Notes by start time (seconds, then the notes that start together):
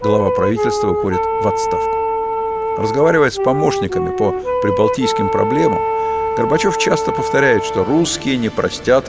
0.00 B4
0.52 G#4
1.08 A4
3.32 G4
3.87 F#4
4.42 B4
4.99 A4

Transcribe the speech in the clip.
глава правительства уходит в отставку. Разговаривая с помощниками по прибалтийским проблемам, Горбачев часто повторяет, что русские не простят